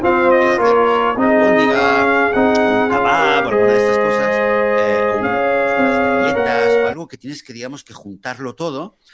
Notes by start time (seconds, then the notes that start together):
0.00 C4 F4 C5 F5
0.30 D#5
0.57 A#3 F4 A#4 C#5
1.16 C4 D#4 G#4 D#5
1.72 C#4 F5
2.33 C4 D#4 F#5
2.89 C#4 F4 F5
3.17 G4 A#4
3.48 G#3 G#4 C5 D#5
5.21 C#4 C#5 F5
5.76 C4
6.33 A#3 A#4 F#5